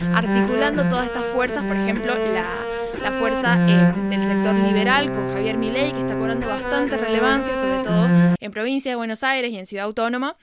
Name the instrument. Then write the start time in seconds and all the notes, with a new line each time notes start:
cello
0.00 F3
0.25 G3
0.47 A3
0.76 F3
0.97 A#3
1.47 A3
1.58 G3
1.98 A3
2.44 A#3
3.00 C4
3.45 F3
3.93 G3
4.94 C3
6.43 C4
6.62 B3
6.89 A3
7.36 C4
7.88 F3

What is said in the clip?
articulando todas estas fuerzas, por ejemplo, la, la fuerza em, del sector liberal con Javier Milei, que está cobrando bastante relevancia, sobre todo en provincia de Buenos Aires y en Ciudad Autónoma,